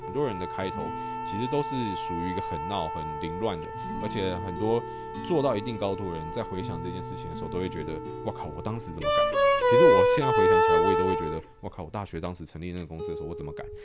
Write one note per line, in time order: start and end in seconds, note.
0.00 9.00 A4
9.02 9.32 D5
9.32 9.61 C#5
9.61 10.19 B4
10.19 11.39 A4